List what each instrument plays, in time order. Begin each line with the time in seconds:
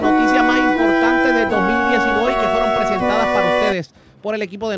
0.00 tuba D#4, trombone F#4, viola B4, clarinet F#5
0.74 tuba E4, trombone E4, clarinet G5
1.47 tuba A#3, trombone C#4, viola C#5, clarinet F#5
2.23 trombone F#4, clarinet E5
2.99 tuba B3, viola B4, clarinet D5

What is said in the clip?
noticias más importantes del 2019 y que fueron presentadas para ustedes por el equipo de